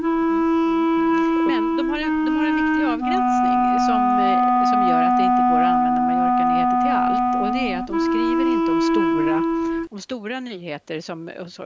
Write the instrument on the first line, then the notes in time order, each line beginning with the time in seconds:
clarinet
0.00 E4
1.99 D#4
2.96 B3
7.88 E4